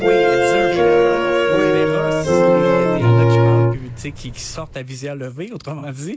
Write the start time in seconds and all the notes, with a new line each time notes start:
0.00 A3 F4 C5 F5
0.75 A#3 A#4 C#5
1.49 D#3 F#4
1.88 D#4
2.23 F3 C4 A4 C5
2.62 C#4
2.82 D#4
2.98 A#2 C#4 F4 A#4